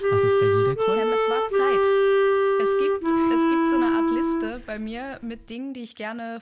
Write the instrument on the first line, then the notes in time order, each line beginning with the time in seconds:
clarinet
0.00 G4
0.75 A4
1.50 G4
3.01 E4